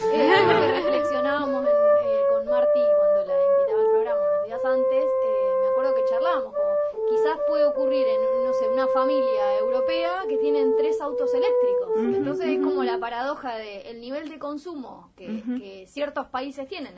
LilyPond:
\new Staff \with { instrumentName = "horn" } { \time 4/4 \tempo 4 = 147 a'2 d''4. cis''8 | d''4 cis''4 d''2 | cis''4 a'4 d''4 c''4~ | c''1 |
d''4 a'4 d''4 c''4~ | c''1~ | c''4 a'2 b'4~ | b'4 a'8 g'8 fis'2 | }